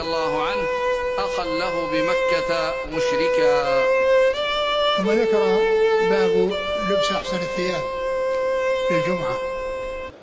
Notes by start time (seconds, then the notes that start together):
0.02 B4
1.43 C5
2.91 B4
3.63 C5
4.33 D5
5.03 A4
6.50 D5
7.23 C5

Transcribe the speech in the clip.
الله عنه أخا له بمكة مشركا. ثم ذكر باب لبس أحسن الثياب للجمعة.